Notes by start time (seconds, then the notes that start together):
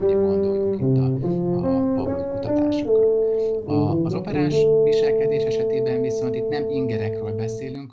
0.00 G3
0.80 C3
1.23 F3
1.62 C4
2.05 C#4
2.46 D4
2.85 A3
3.67 D3
3.88 E3
4.08 F#3
4.32 D3
4.50 A3